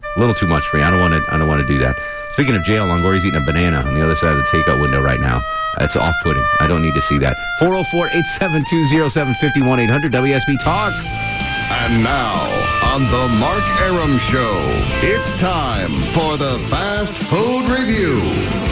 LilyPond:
\new Staff \with { instrumentName = "oboe" } { \time 4/4 \tempo 4 = 125 d''1~ | d''4 e''2. | d''2. dis''4 | f''4 d''4 dis''4 f''4 |
g''4. gis''8 ais''4 g''4 | gis''4 g''4 f''4 g''4~ | g''4 f''8 dis''8 d''4 dis''4 | d''4 dis''2 c''4 | }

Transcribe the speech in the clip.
A little too much for me. I don't want to. I don't want to do that. Speaking of jail, Longoria's eating a banana on the other side of the takeout window right now. Uh, it's off-putting. I don't need to see that. 404-872-0750 800 WSB Talk. And now, on the Mark Arum Show, it's time for the Fast Food Review.